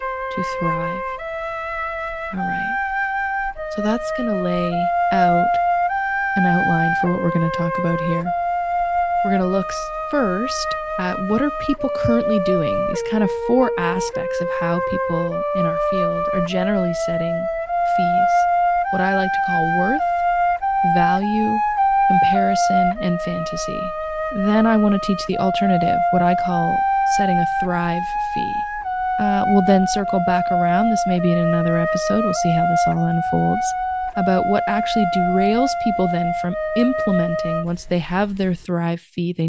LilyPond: \new Staff \with { instrumentName = "flute" } { \time 4/4 \tempo 4 = 51 c''4 e''4 g''4 dis''4 | f''4 g''4 c''4 f''4 | dis''2 d''4 ais'4 | c''4 d''4 e''4 f''4 |
g''4 f''8 g''8 gis''8 g''8 f''8 dis''8~ | dis''4. f''4 g''4 gis''8~ | gis''8 fis''4 f''4 dis''4 f''8 | fis''4 f''2 dis''4 | }